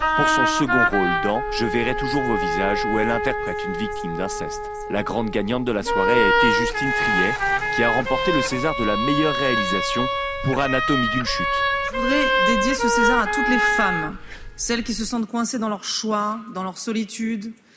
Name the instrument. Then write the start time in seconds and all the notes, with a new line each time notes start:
oboe
0.00 D#4
0.67 F4
0.91 G4
1.33 G#4
5.85 A#4
6.73 G#4
7.39 G4
7.59 G#4
8.05 C5
8.50 C#5
10.57 D#5
11.25 C#5
11.92 C5
12.78 A#4
13.24 G#4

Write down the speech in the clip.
pour son second rôle dans Je verrai toujours vos visages où elle interprète une victime d'inceste. La grande gagnante de la soirée a été Justine Triet qui a remporté le César de la meilleure réalisation pour Anatomie d'une chute. Je voudrais dédier ce César à toutes les femmes, celles qui se sentent coincées dans leur choix, dans leur solitude,